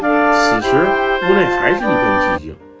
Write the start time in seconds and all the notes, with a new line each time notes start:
0.00 D4 A4 D5 F5
0.59 E4 G4 C5 G5
1.20 F4 A5
1.78 B3 D4 D5 G5